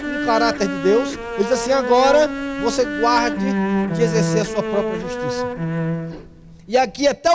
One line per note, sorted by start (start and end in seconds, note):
0.00 0.56 D4
0.56 1.12 C#4
1.14 1.69 A#3
1.69 2.23 B3
2.23 2.78 C#4
2.82 3.36 D4
3.36 3.88 G3
3.88 4.44 E3
4.45 5.01 A3
5.01 5.56 B3
5.56 6.12 E3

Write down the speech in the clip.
com o caráter de Deus, ele diz assim: agora você guarde de exercer a sua própria justiça. E aqui, até